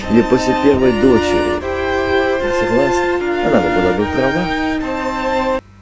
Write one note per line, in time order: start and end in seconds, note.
0.00 0.81 C4
0.00 0.80 D#4
0.00 0.80 D#5
0.00 0.78 A5
0.78 1.61 D4
0.78 1.60 F4
0.78 1.61 D5
0.78 1.58 A#5
1.61 2.40 E4
1.61 2.40 G4
1.61 3.19 C5
1.61 2.42 G5
2.40 3.19 F4
2.40 4.00 F4
2.40 3.20 A5
3.19 3.99 D4
3.19 4.79 A#4
3.19 3.99 F5
3.99 4.81 D#4
3.99 5.59 D#4
3.99 4.79 G5
4.79 5.59 C4
4.79 5.59 C5
4.79 5.59 A5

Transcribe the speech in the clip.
или после первой дочери. Я согласна. Она бы была бы права.